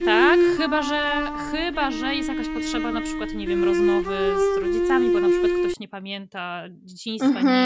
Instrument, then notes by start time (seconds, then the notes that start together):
viola
0.00 F4
0.56 D4
1.74 D#4
3.46 F4
4.04 G4
4.62 F4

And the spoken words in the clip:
Tak, chyba że, chyba, że jest jakaś potrzeba na przykład, nie wiem, rozmowy z rodzicami, bo na przykład ktoś nie pamięta dzieciństwa, nie, mhm.